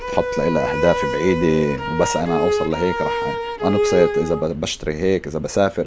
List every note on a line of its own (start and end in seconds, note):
0.00 1.77 B4
1.77 2.22 A#4
2.25 2.70 G#4
2.70 3.57 A#4
3.57 4.47 G#4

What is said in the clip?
تحط لها اهداف بعيدة وبس أنا أوصل لهيك رح أنبسط إذا بشتري هيك إذا بسافر